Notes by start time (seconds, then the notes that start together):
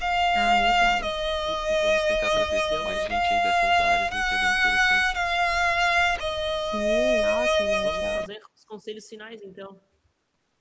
0.00 F5
1.02 D#5
3.09 F5
4.11 F#5
5.14 F5
6.19 D#5